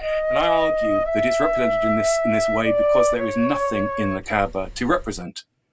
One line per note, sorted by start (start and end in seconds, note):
0.00 1.05 D#5
1.05 2.63 E5
2.63 3.16 D5
3.17 4.22 C#5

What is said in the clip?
And I argue that it's represented in this in this way because there is nothing in the Kaaba to represent,